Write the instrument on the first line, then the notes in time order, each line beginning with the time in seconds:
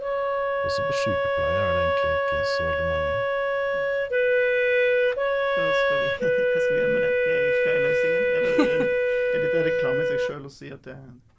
clarinet
0.00 C#5
4.10 B4
5.15 C#5
6.19 B4